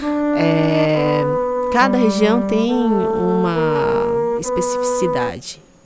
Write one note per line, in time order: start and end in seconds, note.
0.00 0.88 D4
0.93 1.79 B3
1.79 2.67 G3
2.67 3.53 A3
3.53 4.41 A#3
4.42 5.31 B3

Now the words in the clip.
é, cada região tem uma especificidade.